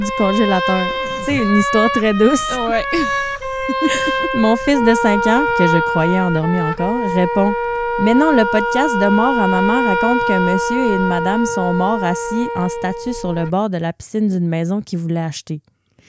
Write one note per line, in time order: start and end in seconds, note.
0.00 1.32 C5
1.35 2.02 C#5
2.02 2.70 D#5
2.71 3.38 C#5
3.40 4.73 C5
4.73 6.41 A#4
6.41 6.75 A4
6.77 13.50 A#4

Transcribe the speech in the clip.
du congélateur. C'est une histoire très douce. Ouais. Mon fils de 5 ans, que je croyais endormi encore, répond Mais non, le podcast de mort à maman raconte qu'un monsieur et une madame sont morts assis en statue sur le bord de la piscine d'une maison qu'ils voulaient acheter.